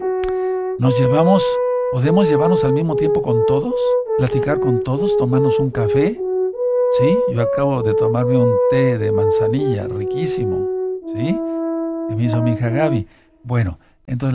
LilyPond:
\new Staff \with { instrumentName = "horn" } { \time 4/4 \tempo 4 = 147 fis'2 b'2~ | b'4 a'2 gis'4 | a'4 b'4 a'8 gis'8 fis'4 | gis'4 a'4 gis'4 fis'4 |
b'2 cis''4 a'4 | b'2 a'4. g'8 | fis'2. e'4~ | e'2 dis'4 e'4 | }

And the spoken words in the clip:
Nos llevamos, podemos llevarnos al mismo tiempo con todos, platicar con todos, tomarnos un café. Sí, yo acabo de tomarme un té de manzanilla riquísimo. ¿sí? Que me hizo mi hija Gaby. Bueno, entonces